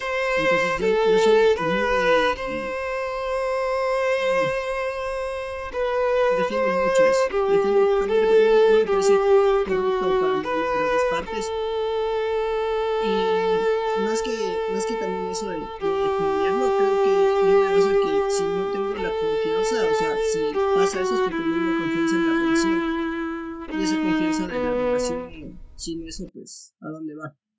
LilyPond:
\new Staff \with { instrumentName = "violin" } { \time 4/4 \tempo 4 = 76 c''4 a'4 b'4 c''4~ | c''2.~ c''16 b'8.~ | b'16 c''4 g'4 a'4 g'8.~ | g'16 fis'4 b'4 a'4.~ a'16~ |
a'1 | g'1 | a'2 g'8 fis'8 e'4~ | e'2 dis'4 b4 | }